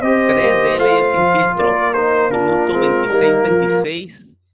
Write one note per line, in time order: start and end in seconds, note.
0.00 0.40 C4
0.00 0.78 G4
0.00 1.54 C5
0.00 0.78 D#5
0.40 0.78 A#3
0.78 1.15 A3
0.78 1.94 F4
0.78 1.56 F5
1.15 1.54 F3
1.55 2.72 A#3
1.55 2.31 A#4
1.55 1.93 D5
1.93 2.31 D#4
1.93 2.30 C5
2.30 2.70 D4
2.30 3.08 F4
2.30 3.84 A#4
2.70 3.08 G#3
2.70 3.09 C4
3.08 3.46 G3
3.08 3.84 A#3
3.08 3.46 D#4
3.46 3.84 F3
3.46 3.84 F4